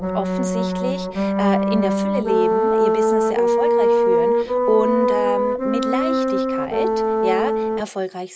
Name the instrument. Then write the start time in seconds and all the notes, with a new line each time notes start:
bassoon
0.00 F#3
1.14 G3
2.23 A3
3.34 A#3
4.46 B3
5.57 C4
6.69 A3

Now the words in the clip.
offensichtlich äh, in der Fülle leben, ihr Business sehr erfolgreich führen und ähm, mit Leichtigkeit ja erfolgreich